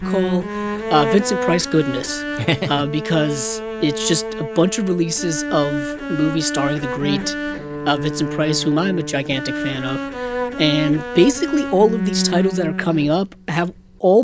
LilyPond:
\new Staff \with { instrumentName = "cello" } { \time 4/4 \tempo 4 = 148 fis4 gis4 a4 b4 | cis'4 d'4 a2~ | a1~ | a8. d'2 cis'4 d'16~ |
d'8. b8 g8 d'4 d4~ d16~ | d2. d'4 | cis'4 b4 cis'4 b4 | cis'4 fis2. | }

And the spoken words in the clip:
call uh, Vincent Price goodness, uh, because it's just a bunch of releases of movies starring the great uh, Vincent Price, whom I'm a gigantic fan of. And basically, all of these titles that are coming up have all